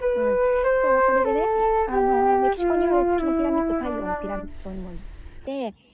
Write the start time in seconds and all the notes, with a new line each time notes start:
0.00 B4
0.63 C5
1.24 A4
1.91 G4
2.57 F4
3.19 E4
3.83 D4